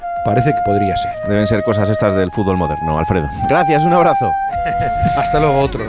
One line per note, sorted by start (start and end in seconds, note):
0.00 1.12 F5
1.12 2.25 D#5
2.26 3.37 G#5
3.37 4.50 G5
4.50 5.62 F5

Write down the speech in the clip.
parece que podría ser. Deben ser cosas estas del fútbol moderno, Alfredo. Gracias, un abrazo. Hasta luego, otro.